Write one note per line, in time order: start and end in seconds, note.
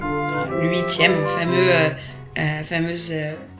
0.00 0.48 D3
0.00 0.47 F4
0.00 0.25 A4
0.00 0.48 F5
0.28 0.48 B4
0.47 0.75 E3
0.47 0.95 G4
0.47 0.95 C5
0.47 0.98 E5
0.75 0.99 F3
0.95 1.46 G3
0.95 1.06 F4
0.95 1.43 B4
0.95 1.46 D5
1.06 1.19 E4
1.24 1.43 F4
1.43 1.94 C3
1.43 1.91 E4
1.43 1.95 G4
1.43 1.95 C5